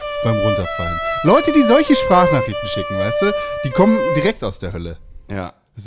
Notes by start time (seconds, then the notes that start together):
0.00 D5
0.64 E5
1.25 D5
1.87 C5
2.51 D5
3.71 C5